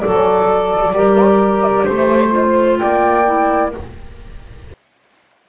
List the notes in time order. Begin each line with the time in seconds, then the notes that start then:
0.00 F#3 A4 D5
0.92 G3 G4 A#4
1.84 A3 C5
2.30 F4
2.78 A#3 D5 G5
3.25 E4